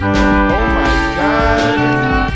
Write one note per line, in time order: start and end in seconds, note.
0.00 0.57 G3
0.00 0.57 D4
0.00 1.72 G4
0.00 0.57 B4
0.57 1.14 C#3
0.57 1.15 E4
0.57 2.30 A4
1.16 1.74 D3
1.16 2.00 D4
1.74 2.30 D2
1.74 2.30 F#4
2.00 2.29 C4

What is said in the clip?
Oh my god.